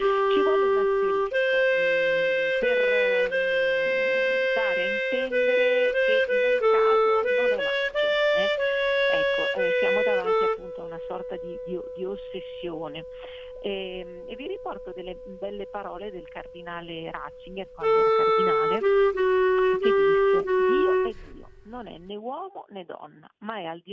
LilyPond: \new Staff \with { instrumentName = "clarinet" } { \time 4/4 \tempo 4 = 91 g'2 c''2 | b'4 c''2. | b'4 c''8 b'8 a'4 b'8 cis''8 | d''4 cis''4. b'4 a'8 |
b'1~ | b'1~ | b'2. a'4~ | a'8 g'8 fis'4 g'4 fis'4 | }